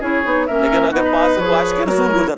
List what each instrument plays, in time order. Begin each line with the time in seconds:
0.00 bassoon C#4, clarinet E4, oboe G#4, flute C#5
0.23 bassoon B3, clarinet D#4
0.46 bassoon A#3, clarinet C#4, oboe A#4, flute E5
0.90 bassoon B3, clarinet D#4, oboe F#4, flute D#5
1.05 oboe B4
1.38 bassoon F3, clarinet G#4, flute C#5
1.84 bassoon F#3, clarinet F#4, oboe A#4
2.09 clarinet E4